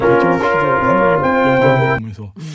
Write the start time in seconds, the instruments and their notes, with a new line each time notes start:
0.00 tuba A#3, trombone C#4, horn F4, trumpet A#4
0.20 tuba C4
0.39 tuba C#4, trombone F4, horn A#4
0.62 horn C5
0.80 tuba C4, horn C#5
1.00 tuba A#3
1.19 tuba C4, horn C5, trumpet G5
1.60 tuba C3, trombone E4
1.78 horn A#4